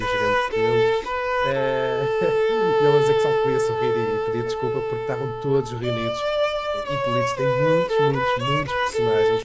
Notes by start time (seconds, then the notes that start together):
0.00 B4
0.51 A4
1.04 B4
1.54 A4
5.83 D5
6.85 C#5
7.37 B4
7.88 A4
8.14 B4
8.39 C#5
8.66 B4
8.93 A4